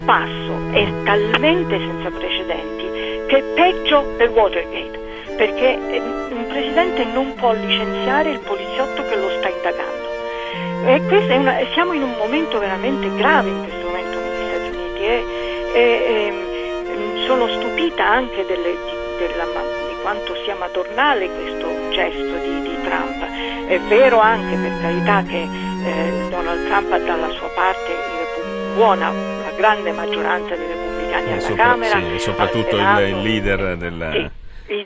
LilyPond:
<<
  \new Staff \with { instrumentName = "violin" } { \time 4/4 \tempo 4 = 57 b'2 cis''2~ | cis''4 d''8 e''8 f''4 e''4 | f''4 d''4 c''4 d''4 | dis''4 f''4 d''4. dis''8 |
f''4 d''2. | dis''4 f''4. fis''8 gis''4 | ais''4 gis''8 dis''8 f''4 dis''4~ | dis''4 f''4 d''2 | }
  \new Staff \with { instrumentName = "violin" } { \time 4/4 gis'2 a'2~ | a'4 g'4 a'4 ais'4 | c''4. ais'4 a'8 ais'4~ | ais'4 c''4 ais'2 |
c''4 ais'2. | gis'2 ais'4 b'4 | ais'8 c''8 gis'4 cis''2~ | cis''4 c''4 ais'2 | }
  \new Staff \with { instrumentName = "viola" } { \time 4/4 e'1~ | e'4 d'4 c'4 g'4 | f'1 | g'4 f'2.~ |
f'1 | dis'4 cis'2.~ | cis'8 dis'8 f'4 ais'2 | gis'4 f'2. | }
  \new Staff \with { instrumentName = "cello" } { \time 4/4 e2 a2~ | a4 ais4 a4 g4 | a4 ais4 f4 ais8 a8 | g4 a4 ais2 |
a4 ais2. | c'4 cis'8 c'8 ais8 gis8 fis8 f8 | fis4 cis'8 c'8 ais4 g4 | gis4 a4 ais2 | }
>>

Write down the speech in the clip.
passo è mm. talmente senza precedenti che è peggio del Watergate, perché eh, un presidente non può licenziare il poliziotto che lo sta indagando. E una, siamo in un momento veramente grave in questo momento negli Stati Uniti e, e, e Mm, sono stupita anche delle, di, della, di, quanto sia madornale questo gesto di, di, Trump. È vero anche, per carità, che eh, Donald Trump ha dalla sua parte repu- buona, la grande maggioranza dei repubblicani e alla sopra, Camera. Sì, soprattutto il, il, leader del... Sì i,